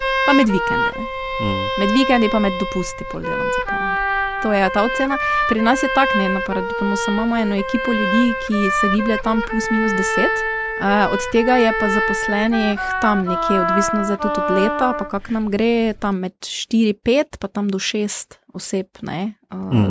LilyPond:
\new Staff \with { instrumentName = "oboe" } { \time 4/4 \tempo 4 = 127 c''4 ais'4 c''2~ | c''2~ c''8. b'4 g'16~ | g'4.~ g'16 c''4 d''4 c''16~ | c''4.~ c''16 ais'2~ ais'16 |
c''2 d''4 c''8 ais'8 | a'2. b'4 | a'2~ a'8 g'8 fis'4 | e'2 d'2 | }